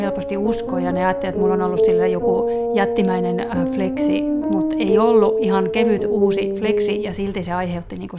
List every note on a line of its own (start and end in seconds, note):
0.00 0.44 C#4
0.44 0.66 A#3
0.66 0.88 C4
0.89 1.33 C#4
1.33 1.74 G#3
1.74 2.18 A3
2.20 3.52 A#3
3.54 3.96 C4
3.96 4.40 D4
4.41 4.85 D#4
4.86 5.74 A3
5.74 5.96 A#3
5.97 6.18 G#3
6.18 6.61 G3
6.61 7.05 G#3